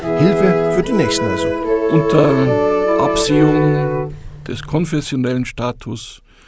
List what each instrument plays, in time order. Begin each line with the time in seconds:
0.00 tuba E3, saxophone B3, viola G#4, flute E5
0.82 tuba G#3, saxophone E4, viola B4, flute B4
1.62 tuba A3, viola A4, flute C#5
2.44 tuba F#3, saxophone D4, flute D5
2.84 saxophone E4
3.26 tuba D3, saxophone F#4, flute B4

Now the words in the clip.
Hilfe für den Nächsten also. Unter Absehung des konfessionellen Status